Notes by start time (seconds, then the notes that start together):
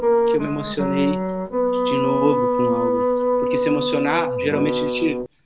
0.00 A#3
0.37 G#3
0.77 F#3
1.49 B3
4.49 B2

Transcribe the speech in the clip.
que eu me emocionei de novo com algo, porque se emocionar, uhum. geralmente a gente